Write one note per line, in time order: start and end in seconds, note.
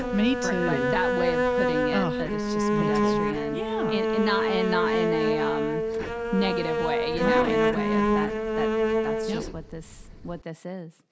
0.00 2.24 B3
2.28 3.34 G#3
3.34 6.00 A3
6.05 7.17 A#3
7.18 7.45 B3
7.45 7.73 A3
7.74 8.28 G#3
8.28 9.40 A3